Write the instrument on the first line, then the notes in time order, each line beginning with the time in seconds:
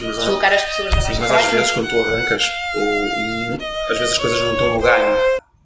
violin
0.00 D#5
1.19 F5
1.82 F#5
2.38 F5
3.59 D#5
4.18 C#5
4.80 C5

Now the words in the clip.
deslocar há... as pessoas da Sim, mas às vezes quando tu arrancas, ou, às vezes as coisas não estão no ganho.